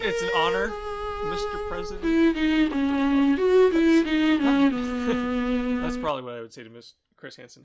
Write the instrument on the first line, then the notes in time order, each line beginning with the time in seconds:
viola
0.00 A#4
0.67 G#4
2.02 E4
2.34 D#4
2.71 C#4
3.37 F#4
3.71 E4
4.05 D#4
4.39 C#4
4.70 B3